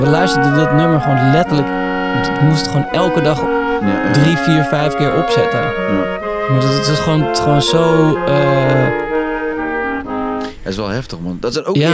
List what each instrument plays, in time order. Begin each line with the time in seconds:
0.00 bassoon A#3, clarinet C#4, oboe F#4, flute F#5
0.49 clarinet B3, bassoon B3, flute D#5
0.97 bassoon G#3, oboe G#4, flute F5
1.43 bassoon F#3, clarinet C#4, oboe A#4, flute F#5
2.87 bassoon B3, clarinet D#4, oboe B4
3.34 bassoon A#3, clarinet C#4, oboe A#4
3.80 bassoon C4, clarinet D#4, oboe G#4
4.31 bassoon C#4, clarinet C#4, flute F5
4.76 clarinet G#4, oboe C#5
5.06 bassoon C4
5.26 bassoon A#3, clarinet A#4
5.50 bassoon G#3
5.73 bassoon F#3, flute D#5
6.20 bassoon G#3, clarinet G#4, oboe C5
7.16 bassoon A3, clarinet F4, flute F5
7.65 bassoon A#3, oboe A#4, flute C#5
8.13 bassoon F3, oboe G#4, flute C5
8.61 bassoon D3, flute A#4
9.07 bassoon D#3, clarinet D#4
9.55 bassoon D#2, oboe G4
9.80 clarinet C#4
10.03 bassoon G#2, clarinet C4, oboe D#4, flute G#4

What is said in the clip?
We luisterden dat nummer gewoon letterlijk. Het moest gewoon elke dag Ja, ja, drie, vier, vijf keer opzetten. Ja. Maar het, het is gewoon, het is gewoon zo. Dat is wel heftig, man. Dat zijn ook Ja.